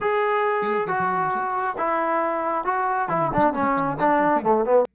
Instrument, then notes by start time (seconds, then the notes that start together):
trombone
0.00 G#4
0.87 F#4
1.77 E4
2.64 F#4
3.09 E4
3.33 D4
3.53 C#4
3.99 D4
4.43 A3
4.65 B3